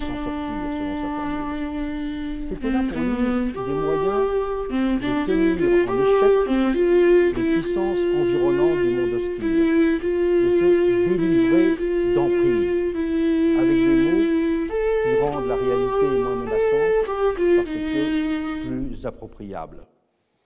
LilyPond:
\new Staff \with { instrumentName = "viola" } { \time 4/4 \tempo 4 = 102 d'1~ | d'8 c'8 b4 g'2 | c'8 d'8 e'8 f'8 g'4 c'8 f'8~ | f'8 e'8 f'2. |
e'4 f'2 e'4 | f'2 e'2~ | e'4 a'4 g'2 | a'4 g'8 f'8 dis'2 | }